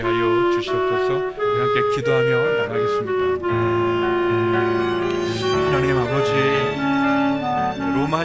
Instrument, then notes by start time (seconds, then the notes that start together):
clarinet
0.02 F4
0.64 F#4
1.36 G#4
2.01 A#4
2.70 G#4
3.03 F#4
3.40 F4
5.38 F#4
6.07 G#4
6.74 C#4
7.39 B3
7.76 C#4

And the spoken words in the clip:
하여 주시옵소서. 우리 함께 기도하며 나가겠습니다. 하나님 아버지 로마